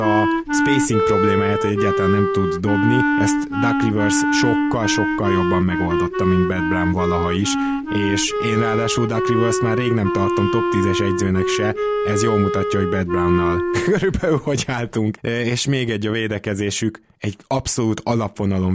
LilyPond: \new Staff \with { instrumentName = "clarinet" } { \time 4/4 \tempo 4 = 138 e'4 d'4 a'2 | g'2 d'2 | cis'4 d'2 dis'4 | f'4 dis'8 f'8 fis'4 dis'4 |
gis'4 cis'4 dis'4 gis'4~ | gis'4 fis'2 f'4~ | f'2 fis'4 gis'4~ | gis'2 f'2 | }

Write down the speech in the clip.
a spacing problémáját, hogy egyáltalán nem tud dobni, ezt Duck Rivers sokkal-sokkal jobban megoldotta, mint Bad Brown valaha is, és én ráadásul Duck Rivers már rég nem tartom top 10-es egyzőnek se, ez jól mutatja, hogy Bad Brownnal körülbelül hogy álltunk, és még egy a védekezésük, egy abszolút alapvonalon